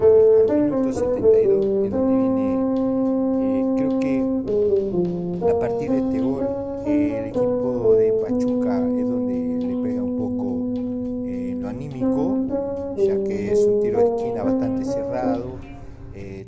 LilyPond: \new Staff \with { instrumentName = "tuba" } { \time 4/4 \tempo 4 = 125 a4 d'8 c'8 b8 a8 g4 | c'1~ | c'4~ c'16 gis8 g8 f4 ais8.~ | ais16 c'4 cis'4 d'8 cis'8 b8.~ |
b16 a4 b2~ b8.~ | b1~ | b4 c'4 cis'4 g4 | gis4 ais4 c'4 cis'8. c'16 | }